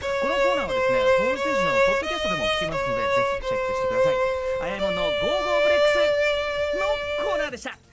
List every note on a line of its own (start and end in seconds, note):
0.01 0.68 C#5
0.68 1.36 C5
1.36 2.02 C#5
2.02 2.71 D#5
2.71 3.39 C#5
3.42 4.78 C5
4.78 7.49 D5